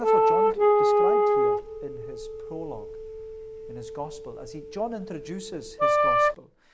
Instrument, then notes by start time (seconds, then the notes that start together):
saxophone
0.00 A4
0.55 G#4
1.59 A4
5.78 D5